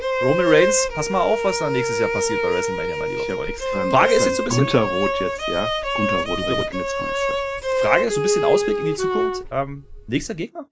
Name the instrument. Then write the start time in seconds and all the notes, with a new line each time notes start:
violin
0.00 C5
0.89 A#4
3.59 C5
4.50 C#5
5.38 D#5
5.83 C#5
6.25 D#5
6.72 C#5
7.62 C5
8.08 G#4
8.97 F#4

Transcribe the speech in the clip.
Roman Reigns, pass mal auf, was da nächstes Jahr passiert bei WrestleMania, mein lieber Freund. Extra, Frage ist jetzt so ein bisschen. Gunter Rot jetzt, ja. Gunter Rot. Gunter Rot. Frage ist so ein bisschen Ausblick in die Zukunft. Ähm, nächster Gegner?